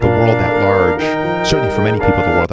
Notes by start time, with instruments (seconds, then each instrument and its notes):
0.00 tuba A#2, trombone D4, horn A#4, trumpet F5
0.50 tuba A#3
0.98 tuba D#3, trombone D#4, trumpet G5
1.23 tuba F3
1.48 tuba G3
1.74 tuba G#3
1.99 tuba A#3, trombone D4, trumpet F5
2.23 horn G#4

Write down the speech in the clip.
the world at large. Certainly, for many people, the world